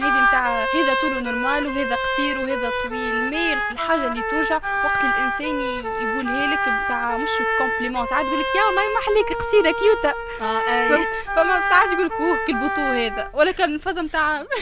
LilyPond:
\new Staff \with { instrumentName = "oboe" } { \time 4/4 \tempo 4 = 144 g'4 c''2 b'4 | c''2 b'4 a'4 | gis'4 e'4 a'4 g'4~ | g'4 b'4 a'4 g'4~ |
g'4 a'2 c''4~ | c''2 ais'2~ | ais'4 a'2 g'4~ | g'4 a'4 g'2 | }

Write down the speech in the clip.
هذه نتاع هذا طوله normal وهذا قصير وهذا طويل. mais الحاجة اللي توجع وقت الإنسان يقولها لك نتاع مش compliment ساعات تقول لك يا والله ما حليك قصيرة cute آه اي فما ساعات يقول لك اوه كال poteau هذا. ولا كان الفزه نتاع